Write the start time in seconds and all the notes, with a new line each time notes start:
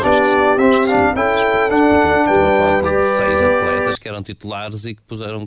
0.00 B3 D4 G4 D5
0.57 C4 E5
0.86 D4 F5
1.14 C#4 E4 A4 G5
1.69 D4 F#5
2.26 G3 B4 G5
2.84 G4 D5
3.39 B3